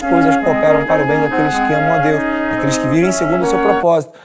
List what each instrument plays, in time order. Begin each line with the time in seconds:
0.00 bassoon C#4, clarinet C#4, oboe G#4, flute F5
0.41 bassoon G#3, clarinet C4, flute D#5
0.62 bassoon A#3, clarinet C#4
0.84 bassoon C4, clarinet D#4, flute G#5
1.07 bassoon A#3, clarinet C#4
1.27 bassoon C4, clarinet D#4, flute F#5
1.50 bassoon G#3, clarinet C4
1.70 bassoon C#4, clarinet C#4, flute F5
2.11 clarinet D#4, flute D#5
2.55 bassoon C4
2.98 clarinet C#4, bassoon C#4, flute E5
3.40 bassoon A#3, oboe C#5, flute F#5